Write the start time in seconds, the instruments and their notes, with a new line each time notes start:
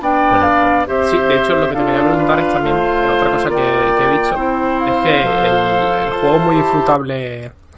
0.00 bassoon B3, clarinet D4, oboe D5, flute G5
0.41 flute F5
0.86 bassoon C4, clarinet G4, oboe C5, flute E5
1.73 bassoon D4, clarinet F4, oboe A4, flute F5
2.18 oboe B4
2.62 bassoon A3, oboe C5
3.47 bassoon A#3, oboe D5, flute G5
4.34 bassoon C4, clarinet E4, oboe C5
4.79 flute F5
5.22 bassoon F3, clarinet A4
6.10 bassoon F4, flute A5
6.51 bassoon E4, clarinet G4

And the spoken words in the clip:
con el cop. Sí, de hecho lo que te quería preguntar es también eh, otra cosa que, que he visto es que el, juego es muy disfrutable.